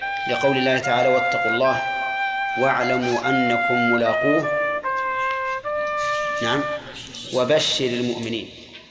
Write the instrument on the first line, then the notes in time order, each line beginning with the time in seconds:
trumpet
0.00 G5
0.82 F5
1.63 G5
2.80 F5
3.02 G5
3.11 G#5
3.22 F5
4.04 D#5
4.42 D5
4.83 C5
5.63 D5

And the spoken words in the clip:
لقول الله تعالى واتقوا الله واعلموا أنكم ملاقوه. نعم. وبشر المؤمنين.